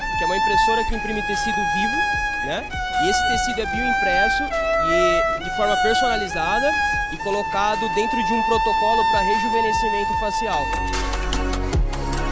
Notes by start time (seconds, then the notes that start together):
0.00 A5
0.92 G#5
2.69 F#5
3.63 G5
4.50 E5
5.40 F#5
6.29 G#5
7.18 A5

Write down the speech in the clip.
que é uma impressora que imprime tecido vivo, né? E esse tecido é bioimpresso e de forma personalizada e colocado dentro de um protocolo para rejuvenescimento facial.